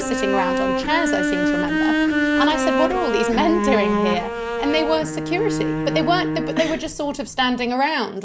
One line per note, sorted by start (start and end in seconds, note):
0.00 0.83 C4
0.86 1.68 D4
1.68 2.09 D#4
2.09 2.50 D4
2.50 2.91 C4
2.91 3.33 A#3
3.35 4.17 G#3
4.17 5.00 A#3
5.02 6.68 D#3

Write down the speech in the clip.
sitting around on chairs, I seem to remember. And I said, What are all these men doing here? And they were security, but they weren't, but they were just sort of standing around